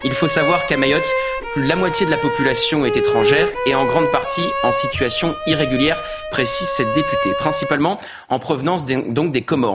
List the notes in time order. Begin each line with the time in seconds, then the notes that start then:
0.01 C#5
0.71 C5
1.42 A#4
2.82 G#4
3.54 B4
4.23 C#5
4.95 D#5
6.36 C#5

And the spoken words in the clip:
Il faut savoir qu'à Mayotte, plus de la moitié de la population est étrangère et en grande partie en situation irrégulière, précise cette députée, principalement en provenance des, Comores.